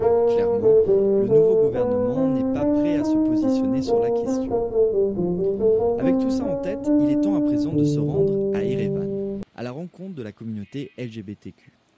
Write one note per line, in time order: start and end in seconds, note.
0.00 0.61 A#3
0.61 0.83 A3
0.86 1.28 G3
1.28 1.71 A3
1.74 2.14 B3
2.14 2.57 C4
2.58 3.00 D4
3.00 3.42 D#4
3.42 3.85 C4
3.87 4.25 A#3
4.25 4.47 C4
4.50 4.70 A#3
4.70 4.92 A3
4.92 5.14 G3
5.16 5.37 F3
5.37 5.58 G3
5.59 5.78 A3
5.78 6.00 A#3
6.01 6.41 C4
6.41 6.84 C#4
6.84 7.70 D4
7.71 8.12 D3
8.12 9.41 G3